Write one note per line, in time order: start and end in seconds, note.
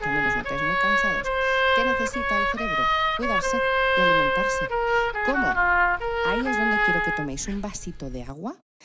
0.00 0.43 G#4
0.44 1.24 C#5
1.24 2.09 C5
2.12 2.55 C#5
2.56 3.20 D#5
3.21 3.42 C#5
3.42 4.70 C5
4.70 5.13 A#4
5.14 5.33 G#4
5.33 5.54 F#4
5.54 5.97 F4
6.00 6.43 A#4
6.44 7.30 G#4